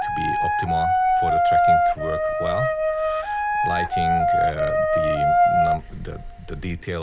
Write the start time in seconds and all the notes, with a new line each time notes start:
0.00 G#5
0.65 F#5
1.29 F5
1.96 D#5
3.22 G#5
3.89 F#5
4.19 F5
4.55 D#5
5.15 F5